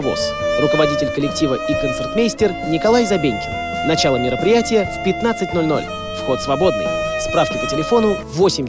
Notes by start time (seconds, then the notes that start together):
0.02 D5
1.20 D#5
2.36 F5
5.87 D#5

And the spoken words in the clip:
ВОЗ. Руководитель коллектива и концертмейстер Николай Забенькин. Начало мероприятия в 15.00. Вход свободный. Справки по телефону 8